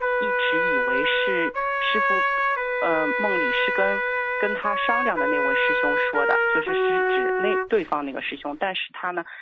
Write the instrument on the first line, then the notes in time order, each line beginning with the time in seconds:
trumpet
0.00 B4
1.54 C#5
2.56 B4
4.62 C#5
5.15 B4
6.13 A#4
6.66 F#4